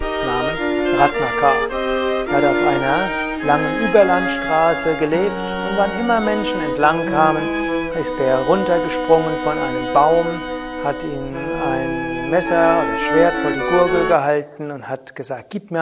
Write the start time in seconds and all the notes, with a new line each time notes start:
0.00 D#4 G4 A#4 D#5
0.54 D4 F4 F5
0.84 C5
1.11 A#3 A#4 D5
1.42 G#4
1.68 C4 G4 C5 D#5
2.26 D4 F4 A#4 F5
2.80 D#4 G5
2.86 D#4
3.37 C4 G#4 G#5
3.94 C#4 F5
4.53 C#3
5.10 F#3 A#4 F#5
6.21 B3 D#4 B4
6.78 E3 E4 G#5
7.04 F#3
7.38 G#3
7.65 E3
7.91 B3 D#4 F#5
11.31 E3 E4 G#5
12.42 C#4 A4
12.99 D4 F#5
13.32 C#4 E4
13.56 B3 F#4 D5
13.85 A3 C#5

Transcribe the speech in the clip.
namens Ratnaka. Der hat auf einer langen Überlandstraße gelebt und wann immer Menschen entlang kamen, ist er runtergesprungen von einem Baum, hat ihn ein Messer oder Schwert vor die Gurgel gehalten und hat gesagt, gib mir